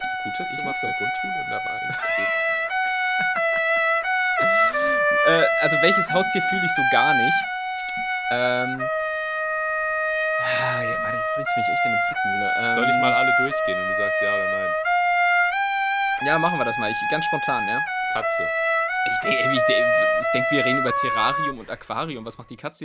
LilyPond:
\new Staff \with { instrumentName = "trumpet" } { \time 4/4 \tempo 4 = 89 fis''2. e''4 | fis''4 e''4 fis''8 e''8 d''4 | e''4 fis''4 g''4 fis''4~ | fis''4 dis''2.~ |
dis''4 f''4 fis''4 f''4 | dis''2 f''4 g''4 | gis''2~ gis''8 fis''8 e''4 | fis''8 e''8 dis''4 e''4 cis''4 | }